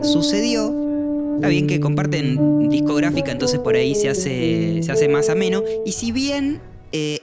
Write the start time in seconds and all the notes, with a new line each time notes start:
0.00 D4
1.38 D3
2.36 D4
3.13 C#4
3.40 B3
3.64 A3
3.89 G#3
4.14 F#3
4.38 E3
4.91 A3